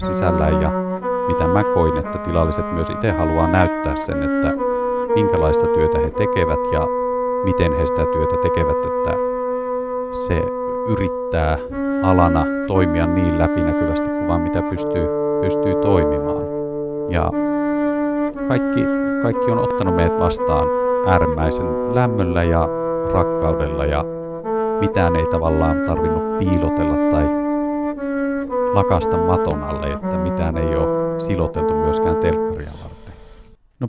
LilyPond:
\new Staff \with { instrumentName = "bassoon" } { \time 4/4 \tempo 4 = 59 fis4 b4 gis4 dis'4 | cis'8 b8 ais4 b2~ | b2.~ b8 cis'8~ | cis'8 d'2 d4.~ |
d4 d'4 cis'4 b8 a8 | b4 b,4 e2 | a8 b8 cis'8 a8 d'4. cis'8 | b8 a8 gis8 fis8 e4 a4 | }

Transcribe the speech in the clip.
sisällään ja mitä mä koin, että tilalliset myös itse haluaa näyttää sen, että minkälaista työtä he tekevät ja miten he sitä työtä tekevät, että se yrittää alana toimia niin läpinäkyvästi kuin vaan mitä pystyy, pystyy toimimaan. Ja kaikki, kaikki on ottanut meidät vastaan äärimmäisen lämmöllä ja rakkaudella ja mitään ei tavallaan tarvinnut piilotella tai lakasta maton alle, että mitään ei ole siloteltu myöskään telkkaria varten. No